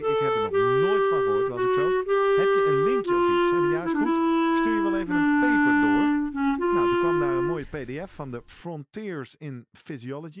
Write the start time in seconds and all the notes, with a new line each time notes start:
0.00 A4
0.50 G4
1.53 F#4
2.05 G4
3.04 F4
3.82 E4
3.94 D4
4.04 E4
5.06 D4
6.32 C#4
6.58 F4